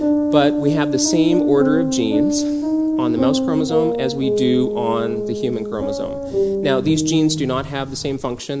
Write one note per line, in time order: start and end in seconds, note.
0.00 1.04 D4
1.04 1.29 D#4
1.29 1.56 D4
1.57 2.10 C4
2.10 2.61 D4
2.61 3.14 D#4
3.17 3.68 C4
3.68 4.20 A#3
4.20 5.78 G#3
5.79 6.31 C#4
6.32 6.84 G3
6.85 7.38 D#3